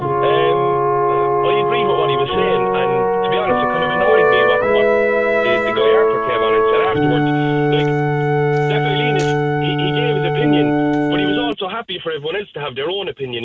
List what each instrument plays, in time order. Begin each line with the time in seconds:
0.00 tuba C#3, trombone F4, horn G#4, trumpet C#5
2.27 tuba F#3, trombone F#4, horn A#4
3.45 tuba B3, horn B4, trumpet D5
4.04 tuba A3
4.61 tuba G#3, trombone E4, trumpet E5
5.73 tuba A3, trumpet C#5
5.79 horn A4
6.93 tuba D3, trombone D4, trumpet F#5
10.40 tuba D4